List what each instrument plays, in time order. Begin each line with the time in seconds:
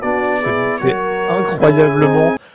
0.00 tuba B3, trombone D4, horn F#4, trumpet D5
0.39 trombone E4, horn G#4
0.77 tuba F#3, trombone F#4, horn A#4, trumpet C#5
1.58 tuba C#4, trombone E4, horn G#4, trumpet G#5
1.98 tuba C4, trombone D#4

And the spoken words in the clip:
C'est incroyablement